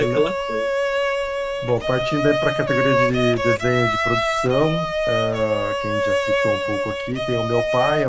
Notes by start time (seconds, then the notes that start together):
0.00 C#5
1.81 D#5
2.66 C#5
3.13 D#5
3.36 C#5
3.59 E5
4.50 D#5
5.33 C#5
7.15 D#5